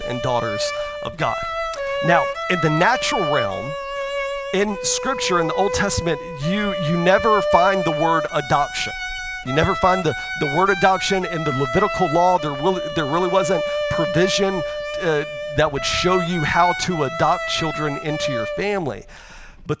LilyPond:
\new Staff \with { instrumentName = "violin" } { \time 4/4 \tempo 4 = 103 d''2 e''4 cis''4 | e''4 d''4 cis''2 | b'2. d''4~ | d''2~ d''16 fis''4.~ fis''16~ |
fis''16 e''4 fis''4 g''8 fis''8 e''8.~ | e''4~ e''16 d''2~ d''8.~ | d''2. e''4 | fis''4 e''2 d''4 | }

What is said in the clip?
and daughters of God. Now, in the natural realm, in Scripture, in the Old Testament, you, you never find the word adoption. You never find the, the word adoption in the Levitical law. There really, there really wasn't provision uh, that would show you how to adopt children into your family. But